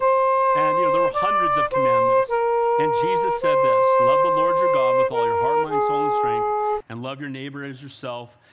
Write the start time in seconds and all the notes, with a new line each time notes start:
0.00 C5
1.13 D5
1.70 C5
2.27 A#4
3.41 C5
5.10 A#4
5.66 G#4